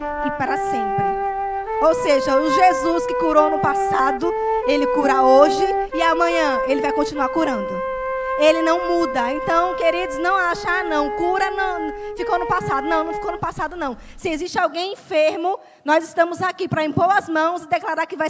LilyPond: \new Staff \with { instrumentName = "flute" } { \time 4/4 \tempo 4 = 143 d'4 g'2. | a'8 b'8 c''2 b'4 | g'2 a'4 b'4 | g'2 c''8 b'8 c''4 |
a'4 c''2.~ | c''1~ | c''4 gis'2.~ | gis'4 ais'4 gis'2 | }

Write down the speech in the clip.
e para sempre. Ou seja, o Jesus que curou no passado, ele cura hoje e amanhã ele vai continuar curando. Ele não muda. Então, queridos, não achar, ah, não, cura não, ficou no passado. Não, não ficou no passado, não. Se existe alguém enfermo, nós estamos aqui para impor as mãos e declarar que vai